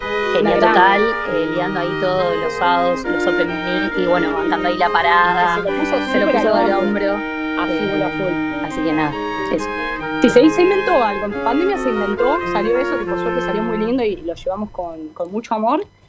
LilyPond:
<<
  \new Staff \with { instrumentName = "oboe" } { \time 4/4 \tempo 4 = 138 dis''4 d''2 dis''4~ | dis''2. f''4 | g''4 f''4 dis''2 | f''4 g''2 f''4 |
g''1~ | g''8 gis''8 ais''4 gis''4 g''4 | gis''2 f''4 dis''4 | f''8 dis''8 cis''4 c''2 | }
  \new Staff \with { instrumentName = "trumpet" } { \time 4/4 b'4 ais'2.~ | ais'4 c''2 ais'4~ | ais'2. c''4~ | c''4 b'4 c''4 ais'4~ |
ais'1 | c''4 cis''4 c''4 ais'4 | c''2 gis'4 a'8 ais'8 | c''4~ c''16 ais'8. a'2 | }
  \new Staff \with { instrumentName = "viola" } { \time 4/4 gis'8 fis'8 f'4~ f'16 g'16 gis'4 g'8~ | g'4 gis'2 f'4 | dis'4 d'4 dis'4 gis'4~ | gis'4 d'4 dis'4 f'4 |
dis'1~ | dis'1~ | dis'2 cis'4 fis'4 | f'1 | }
  \new Staff \with { instrumentName = "tuba" } { \time 4/4 gis4 ais2 dis4~ | dis4 gis8 ais8 c'4 d'4 | dis'4 ais8 gis8 g4 gis8 g8 | f4 g4 c'4 d'4 |
dis'2 dis4 dis'8 d'8 | c'8 ais8 gis8 g8 gis8 ais8 dis4 | gis2 cis'4 c'8 ais8 | a8 f8 ais4 f2 | }
>>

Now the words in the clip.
genia total, eh, lidiando ahí todos los sábados, los Open Mic y bueno, bancando ahí la parada. Que se lo puso, se lo puso al hombro. A full, Eh, a full. Así que nada, eso. Sí, se, se inventó algo. En pandemia se inventó, salió eso, que por suerte salió muy lindo y lo llevamos con, con mucho amor.